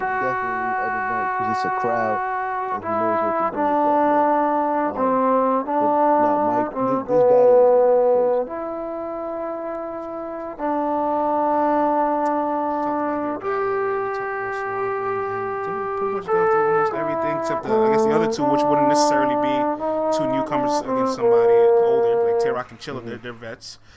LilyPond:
\new Staff \with { instrumentName = "trombone" } { \time 4/4 \tempo 4 = 85 fis'1 | e'4 d'2 c'4 | d'4. c'8 b2 | e'2. d'4~ |
d'2. g'4~ | g'2. a'4 | e'4 a4 d'2 | dis'4 d'8 c'8 ais2 | }